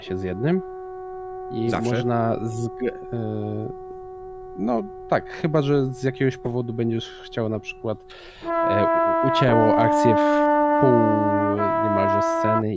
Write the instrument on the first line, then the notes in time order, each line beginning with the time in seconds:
trombone
0.00 F#4
8.43 E4
9.49 D4
11.57 E4